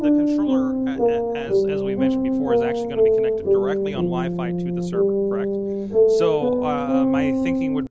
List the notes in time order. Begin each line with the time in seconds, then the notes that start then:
0.00 D4
0.46 C4
0.98 A#3
1.48 G3
1.97 C4
2.46 A#3
2.95 A3
3.45 G3
3.96 F3
4.92 G3
5.92 A3
6.40 B3
6.87 C4